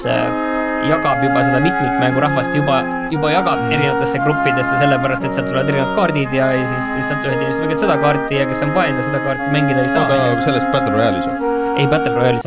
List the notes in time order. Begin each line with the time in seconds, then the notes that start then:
0.00 C4 G#4
0.06 D#4 D#5
1.03 C#4 F5
1.59 F#5
2.08 F3 G#5
2.61 C4
3.11 A#3 C#4 A#4 F#5
4.16 G#3 F4 F5
5.18 F#3 A#4 D#5
6.23 G#3 C4 G#4
7.27 A#3 C#4
7.81 G4
8.30 C4 D#4 G#4
9.33 C#4 F5
10.37 C4
11.38 A#3 A#4 F#5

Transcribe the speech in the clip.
äh, jagab juba seda mitmikmängurahvast juba, juba jagab mm. erinevatesse gruppidesse, sellepärast et sealt tulevad erinevad kaardid ja, ja siis lihtsalt ühed inimesed mängivad seda kaarti ja kes on vaene, seda kaarti mängida ei saa, oota, selles Battle Royale'is või? ei, Battle Royale'is